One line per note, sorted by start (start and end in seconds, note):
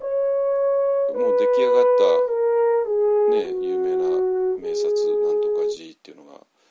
0.00 1.14 C#5
1.14 2.28 B4
2.28 2.85 A#4
2.85 3.43 G#4
3.44 4.59 F#4
4.62 5.77 G#4